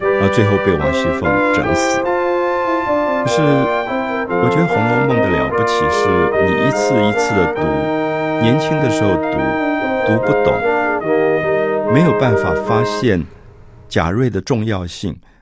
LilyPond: <<
  \new Staff \with { instrumentName = "trumpet" } { \time 4/4 \tempo 4 = 147 d''2 e''4 f''4 | g''4 a''2. | g''2~ g''8 f''4.~ | f''8 dis''4 d''2 dis''8~ |
dis''8 f''2 g''4.~ | g''2~ g''8 f''8 g''4~ | g''4 f''2 dis''4~ | dis''4 c''4 ais'4 c''4 | }
  \new Staff \with { instrumentName = "horn" } { \time 4/4 b'2 c''4 b'4 | c''2. d''4~ | d''4. c''8 ais'8 a'4 ais'8~ | ais'4 a'8 ais'2~ ais'8~ |
ais'8 c''4 ais'2~ ais'8~ | ais'1 | c''2 ais'8 gis'8 g'4 | ais'4 gis'4 ais'4 gis'4 | }
  \new Staff \with { instrumentName = "trombone" } { \time 4/4 g'2. f'4 | g'4 f'2.~ | f'4. e'4 c'4 d'8~ | d'8 dis'4 f'2 dis'8~ |
dis'4. d'4 dis'4.~ | dis'1~ | dis'2 d'4 ais4 | dis'1 | }
  \new Staff \with { instrumentName = "tuba" } { \time 4/4 g2 c'4 d'4 | e'4 f'4. e'8 d'8 c'8 | ais4. c'4 f4 ais8~ | ais8 c'4 ais4 gis4 g8~ |
g8 gis4 ais4 dis4.~ | dis4. dis'2 d'8 | c'8 ais8 gis4 ais4 dis4 | g4 gis4 g4 gis4 | }
>>